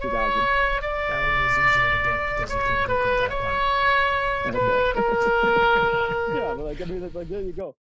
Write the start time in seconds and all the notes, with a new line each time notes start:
0.00 C#5
0.81 D5
2.48 C#5
2.88 B4
3.29 C#5
4.53 B4
4.95 A#4